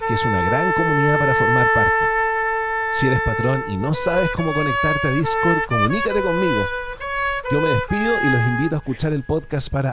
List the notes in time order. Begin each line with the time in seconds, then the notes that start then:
0.00 A4
3.93 B4
4.37 C#5
5.23 A4
5.70 D5
5.89 C#5
6.08 B4
6.99 C#5
7.43 B4
7.88 G#4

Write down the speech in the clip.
que es una gran comunidad para formar parte. Si eres patrón y no sabes cómo conectarte a Discord, comunícate conmigo. Yo me despido y los invito a escuchar el podcast para